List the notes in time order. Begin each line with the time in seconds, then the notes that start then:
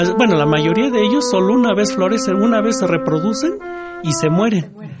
0.00 A3
0.89 B3
1.77 C4
3.59 F4
4.04 E4